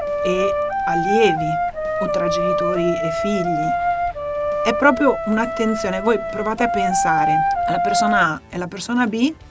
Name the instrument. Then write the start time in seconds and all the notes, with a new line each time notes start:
flute
0.00 D5
0.69 G5
1.36 F5
1.73 D#5
2.06 D5
2.75 E5
3.44 F5
4.14 D5
4.82 E5
6.56 F5
6.89 G5
7.55 F5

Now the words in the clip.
e allievi o tra genitori e figli. È proprio un'attenzione. Voi provate a pensare alla persona A e alla persona B,